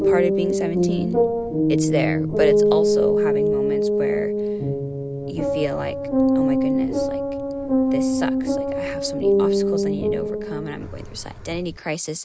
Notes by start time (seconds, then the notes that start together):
0.00 G3
0.74 F3
1.13 A#3
1.50 D#3
2.31 G#3
4.59 C#3
5.38 C#4
6.11 C4
6.92 C#4
7.68 C4
8.46 C#4
9.21 G3
10.00 G#3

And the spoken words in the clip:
part of being 17 it's there but it's also having moments where you feel like oh my goodness like this sucks. Like i have so many obstacles i need to overcome and i'm going through this identity crisis